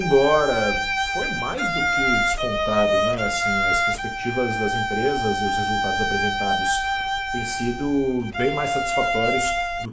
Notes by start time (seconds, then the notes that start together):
0.00 G5
1.58 F5
2.37 D#5
3.18 F5
3.97 G5
8.33 F5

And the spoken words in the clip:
embora. Foi mais do que descontado, né? Assim, as perspectivas das empresas e os resultados apresentados têm sido bem mais satisfatórios do